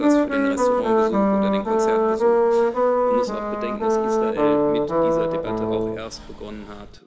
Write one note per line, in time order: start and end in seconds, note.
0.00 0.27 D4
0.28 0.55 C#4
0.56 0.82 B3
0.82 1.09 A3
1.11 1.64 G3
1.64 2.18 A3
2.18 2.72 A#3
2.73 3.26 B3
3.26 3.78 G#3
3.78 4.32 A3
4.35 4.87 D3
4.87 5.42 E3
5.44 5.98 A2